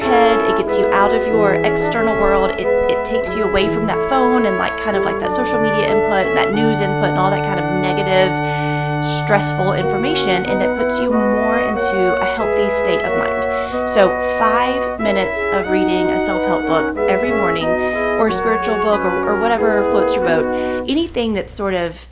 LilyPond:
<<
  \new Staff \with { instrumentName = "trumpet" } { \time 4/4 \tempo 4 = 92 a'4 e''2.~ | e''2 cis''2 | d''4 e''4 fis''2~ | fis''1~ |
fis''4 dis''4 fis''4 e''4~ | e''4 dis''2 e''4 | fis''2 e''4 dis''4 | cis''4 b'8 ais'8 gis'4 fis'4 | }
  \new Staff \with { instrumentName = "horn" } { \time 4/4 e'4. fis'8 gis'4 a'4 | b'4 gis'4 a'2~ | a'1~ | a'2. fis'4 |
b'2 cis''4 b'4 | cis''4 b'2 ais'8 gis'8 | fis'4 b'8 ais'8 gis'4 fis'8 gis'8 | ais'8 gis'8 fis'4 e'4 dis'4 | }
  \new Staff \with { instrumentName = "trombone" } { \time 4/4 cis'4 b4. cis'16 d'16 cis'4 | b4 e'2. | d'4. cis'8 d'2~ | d'2. fis'8 cis'8 |
dis'8 e'8 fis'2 gis'4 | fis'2. e'4 | dis'4. cis'8 b8 cis'8 dis'8 e'8 | fis'4 cis'4 b2 | }
  \new Staff \with { instrumentName = "tuba" } { \time 4/4 a4 gis4 e4 a4 | gis4 fis8 e8 a4. g8 | fis8 d8 a4 d2~ | d2. ais4 |
b2 ais4 gis4 | ais4 b2 cis'4 | dis'2 gis8 ais8 b4 | fis2 gis8 ais8 b4 | }
>>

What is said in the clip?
head it gets you out of your external world it it takes you away from that phone and like kind of like that social media input and that news input and all that kind of negative stressful information and it puts you more into a healthy state of mind. So, five minutes of reading a self help book every morning or spiritual book or, or whatever floats your boat anything that's sort of